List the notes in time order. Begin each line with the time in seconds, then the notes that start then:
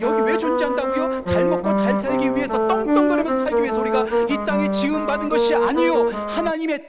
0.01 A3
0.41 B3
0.80 C4
1.25 F3
1.62 G3
2.05 C3
2.47 A3
2.85 D4
3.26 C4
3.50 A#3
3.66 A3
4.09 A#3
4.28 G#3
4.48 G3
4.90 G#3
5.29 A#3
5.74 B3
5.92 A#3
6.11 G#3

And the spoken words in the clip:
여기 왜 존재한다고요? 잘 먹고 잘 살기 위해서 떵떵거리면서 살기 위해서 우리가 이 땅에 지음 받은 것이 아니요. 하나님의